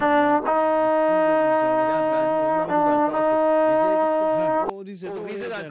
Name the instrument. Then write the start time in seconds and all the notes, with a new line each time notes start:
trombone
0.00 D4
0.46 D#4
2.68 D4
3.12 D#4